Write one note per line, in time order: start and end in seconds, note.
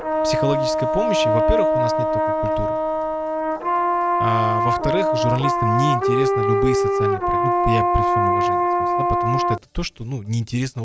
0.00 3.60 D#4
3.61 4.80 F4
4.80 5.40 D#4
5.42 6.01 F4
6.01 7.20 G4
7.20 9.58 F4